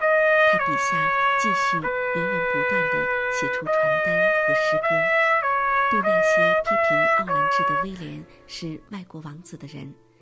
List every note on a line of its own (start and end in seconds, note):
0.00 0.58 D#5
0.58 1.80 C#5
1.83 3.64 B4
3.65 4.82 D#5
4.82 5.42 E5
5.42 6.02 C#5
6.03 6.64 D#5
6.65 7.26 E5
7.27 7.88 C#5